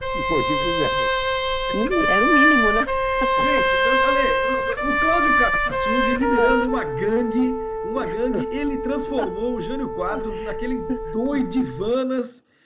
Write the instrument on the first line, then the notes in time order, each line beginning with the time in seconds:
oboe
0.01 C5
1.90 D5
2.86 C5
4.76 D5
5.70 C5
6.20 A#4
6.67 A4